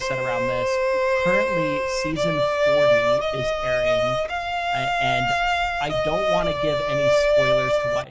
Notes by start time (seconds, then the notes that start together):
0.00 C5
2.15 D5
3.20 D#5
4.29 F5
5.89 D#5
6.43 D5